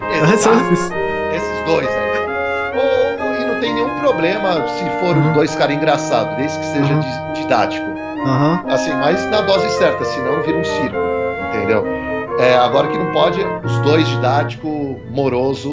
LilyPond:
<<
  \new Staff \with { instrumentName = "trumpet" } { \time 4/4 \tempo 4 = 132 c''4 cis''4 dis''4 c''4 | dis''4 f''4 g''4 gis''4 | ais''8 gis''8 g''4 f''2 | g''1~ |
g''4. gis''8 ais''4 gis''4 | g''4 f''8 dis''8 d''4 dis''4 | f''2 dis''4 cis''4 | c''2 ais'2 | }
  \new Staff \with { instrumentName = "horn" } { \time 4/4 gis'2 ais'4 gis'4 | c''4 cis''2 dis''4 | ais'1~ | ais'1~ |
ais'2. dis''4~ | dis''8 d''8 c''4 ais'2 | c''4 ais'4. a'8 ais'4~ | ais'4 a'4 f'2 | }
  \new Staff \with { instrumentName = "trombone" } { \time 4/4 dis'4 f'4 dis'2 | gis'2 ais'4 gis'4 | f'4 dis'4 d'2 | dis'1~ |
dis'2 f'4 dis'8 f'8 | g'4 f'2 dis'8 d'8 | c'4 cis'4 dis'4 f'4 | fis'4 f'8 dis'8 cis'2 | }
  \new Staff \with { instrumentName = "tuba" } { \time 4/4 gis4 f4 g4 gis4~ | gis4 cis'4 c'8 ais8 c'4 | d'4 dis'4 ais2 | dis1 |
dis'2 d'4 c'4~ | c'8 ais8 a4 ais8 a8 g4 | a4 ais4 c'4 ais4 | dis4 f4 ais,2 | }
>>